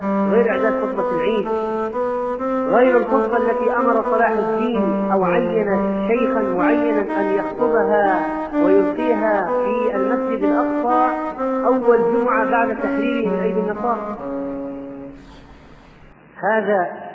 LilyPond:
\new Staff \with { instrumentName = "bassoon" } { \time 4/4 \tempo 4 = 127 g4 c'4 b4 a4 | b4 c'4 f'8 a8 b4 | c'8 b8 a4 g4 f4 | g4 c'4 d'4 dis'4 |
dis4 dis'4 d'4 dis'4 | b4 c'4 d'4 dis'4 | c'4 ais4 c'4 cis'4 | fis4 gis4 cis2 | }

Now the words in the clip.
غير إعداد خطبة العيد غير الخطبة التي أمر صلاح الدين أو عين شيخا معينا أن يخطبها ويلقيها في المسجد الأقصى أول جمعة بعد تحريره من أيدي النصارى. هذا